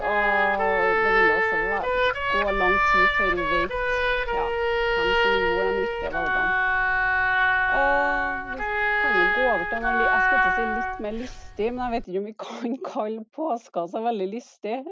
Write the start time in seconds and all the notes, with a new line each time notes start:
0.00 G#4
0.58 A4
1.82 B4
2.14 C#5
2.46 D5
3.36 C#5
3.69 B4
4.26 A#4
6.11 F#4
8.58 G#4
9.82 F#4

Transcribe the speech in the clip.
Og det vil jo også gå lang tid før vi vet ja, hvem som gjorde de riktige valgene. Eh, vi kan jo gå over til noe jeg skulle ikke si litt mer lystig, men jeg vet ikke om vi kan kalle påska så veldig lystig.